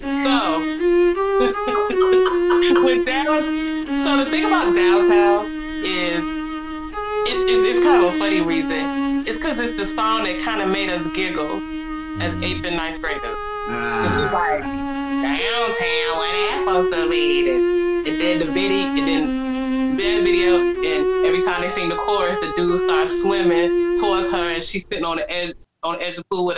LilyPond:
\new Staff \with { instrumentName = "viola" } { \time 4/4 \tempo 4 = 78 cis'8 dis'8 f'8 g'8 gis'8 fis'8 f'4 | dis'4 cis'8 dis'8 f'4 dis'4~ | dis'4 gis'8 fis'8 f'8 dis'8 cis'4 | dis'1~ |
dis'4 gis'2 cis'4 | ais'4 gis'8 fis'8 f'4. dis'8 | cis'4 c'4 f'4 fis'4 | gis'4. fis'8 f'2 | }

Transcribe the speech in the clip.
so with down, so the thing about downtown is it's it's it's kind of a funny reason. It's because it's the song that kind of made us giggle as Mhm. eighth and ninth graders. Ah, we like- Downtown, what that's supposed to mean? And, and then the video, and then that video, and every time they sing the chorus, the dude starts swimming towards her, and she's sitting on the edge on the edge of the pool with